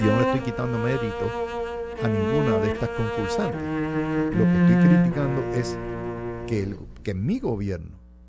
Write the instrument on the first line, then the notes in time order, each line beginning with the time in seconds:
cello
0.00 C4
0.38 A#3
1.96 A3
2.75 A#3
3.52 D#3
4.33 F3
5.11 A#2